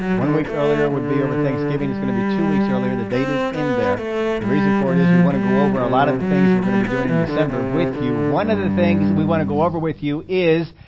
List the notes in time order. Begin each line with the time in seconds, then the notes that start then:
0.00 F#3
0.22 D3
0.47 A3
0.91 D3
1.78 G3
3.12 C4
3.54 B3
3.97 A3
4.42 G3
4.86 F3
5.32 G3
5.77 C3
6.19 F#3
6.63 G3
6.87 B3
7.08 E3
7.28 D3
7.48 C3
7.94 D3
8.38 G2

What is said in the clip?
One week earlier would be over Thanksgiving. It's going to be two weeks earlier. The date is in there. The reason for it is we want to go over a lot of the things we're going to be doing in December with you. One of the things we want to go over with you is